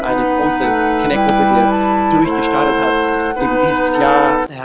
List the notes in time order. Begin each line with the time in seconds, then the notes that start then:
0.00 B3 D#4 B4 F#5
0.61 A3
1.11 G3 E4 G5
1.70 A5
2.23 A3 C5 F#5
3.35 B3 D#4 B4
3.93 A4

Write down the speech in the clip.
eine große Connect-Gruppe, der durchgestartet hat. Eben dieses Jahr äh,